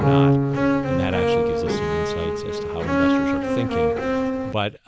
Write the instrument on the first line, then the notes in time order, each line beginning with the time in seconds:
double bass
0.00 C#3
0.55 C#4
0.83 C4
1.10 A#3
1.68 G#3
2.85 C#4
3.42 C4
3.69 A#3
3.98 C4